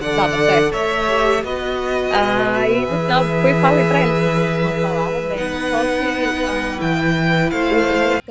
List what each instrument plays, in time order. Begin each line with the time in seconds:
0.00 cello D3, viola A4, violin D5 F#5
0.71 cello A3, violin C#5 E5
1.07 viola G4
1.43 cello B3, viola F#4, violin B4 D#5
2.19 cello B2
2.54 violin E5
2.85 cello E3, viola G#4
5.35 cello B3, viola D#4, violin F#5
6.77 cello E3, viola E4, violin G5
7.50 cello A3, violin C5 F5